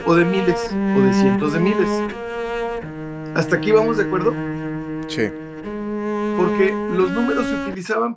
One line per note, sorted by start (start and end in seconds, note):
0.00 0.70 A#3
0.70 1.39 G3
1.39 2.09 G#3
2.11 2.81 A#3
2.82 5.63 D#3
5.63 7.00 G#3
7.00 7.71 C#4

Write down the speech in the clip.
o de miles o de cientos de miles. ¿Hasta aquí vamos de acuerdo? Sí. Porque los números se utilizaban